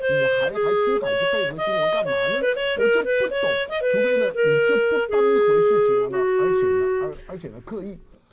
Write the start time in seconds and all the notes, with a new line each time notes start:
0.00 C5
0.52 G#4
1.01 C#5
1.57 D#5
2.04 C#5
2.42 B4
2.55 C#5
2.78 A#4
3.04 B4
3.30 C#5
3.69 D#5
3.81 B4
4.34 A#4
5.08 G#4
6.09 F#4